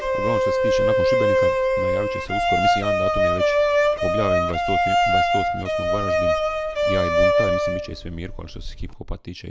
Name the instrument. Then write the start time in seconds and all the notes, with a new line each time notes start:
violin
0.00 C5
2.28 F5
2.82 D#5
3.39 D5
3.97 D#5
4.52 F5
5.64 D#5
6.75 D5